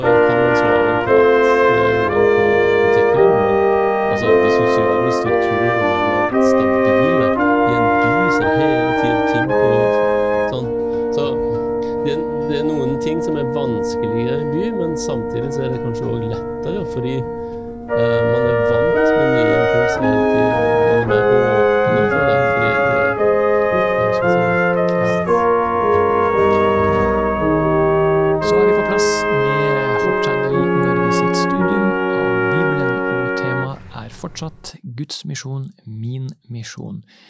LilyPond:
<<
  \new Staff \with { instrumentName = "trumpet" } { \time 4/4 \tempo 4 = 57 ais'4 c''4 d''4 dis''4~ | dis''4 d''4 dis''4 f''4 | g''4 gis''4 f''2~ | f''1~ |
f''2 fis''4 gis''4 | fis''4 f''4 dis''4 f''8 dis''8 | cis''2. c''4~ | c''4 cis''4 ais'2 | }
  \new Staff \with { instrumentName = "horn" } { \time 4/4 f'2. g'4 | f'2 c''4 ais'4~ | ais'4 c''4 ais'2~ | ais'1~ |
ais'4 d''4 dis''4 gis'8 ais'8 | c''4 cis''4 c''2 | ais'2 gis'16 g'8. gis'4~ | gis'2 fis'2 | }
  \new Staff \with { instrumentName = "trombone" } { \time 4/4 d'4 c'4 ais2 | c'4 g'8 d'8 g'4 f'4 | dis'8 d'8 dis'4 d'2~ | d'1~ |
d'4 ais'2 dis'4 | gis'2. a'4 | f'4 dis'2.~ | dis'4 cis'2. | }
  \new Staff \with { instrumentName = "tuba" } { \time 4/4 ais4 a4 gis4 g4 | a4 ais4 c'4 d'4 | dis'4 gis4 ais2~ | ais1~ |
ais2 dis'8 cis'8 c'8 ais8 | gis4 cis'4 gis8 fis8 f4 | ais8 gis8 g4 dis4 gis4~ | gis8 fis8 f4 fis2 | }
>>